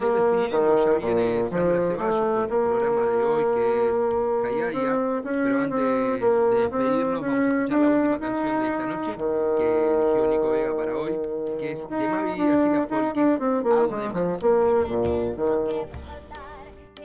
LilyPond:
\new Staff \with { instrumentName = "bassoon" } { \time 4/4 \tempo 4 = 121 ais4 dis4 ais,4 f4 | a4 ais2.~ | ais4. c'4 cis'4 c'8~ | c'8 ais4 c'4 cis'4 d'8~ |
d'8 dis'2 dis4.~ | dis1 | dis'4 d'4 dis'8 d'8 c'8 ais8 | gis8 f8 ais4 ais,4 dis4 | }